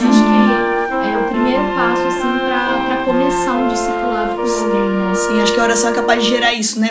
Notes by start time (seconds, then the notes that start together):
0.00 D4 F4 D5 A5
0.46 A#3 G5
0.87 C4 E4 C5
1.13 A#3
1.31 A3 F4 A5
1.53 G3
1.73 F3
2.18 C4 G5
2.63 C3 E4
3.06 F3 F4 A5
3.50 A3 F5
4.35 A#3 A#4 D5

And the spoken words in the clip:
Eu acho que é o primeiro passo assim pra para começar um discipulado com alguém, né? Sim, acho que a oração é capaz de gerar isso, né?